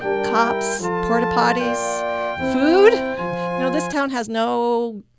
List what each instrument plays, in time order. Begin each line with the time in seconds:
0.00 tuba G3, trombone D4, horn A#4, trumpet G5
0.39 trombone E4
0.79 tuba F3, trombone F4, horn A4, trumpet A5
1.58 tuba A#3, horn D5, trumpet G5
2.38 tuba C4, trombone E4, horn C5
3.16 tuba F3, trombone F4, trumpet G#5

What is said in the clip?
cops, porta potties, hmm. food. You know, this town has no